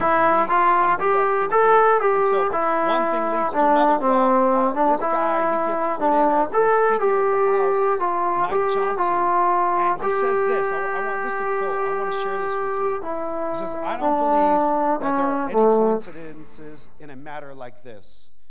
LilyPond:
\new Staff \with { instrumentName = "trombone" } { \time 4/4 \tempo 4 = 120 e'4 f'4 g'4 a'4 | g'4 e'2 d'4 | c'4. d'8 e'2 | d'4 a'4 g'2 |
f'4 g'4 f'2 | g'1~ | g'2 e'2 | d'2 cis'4 a4 | }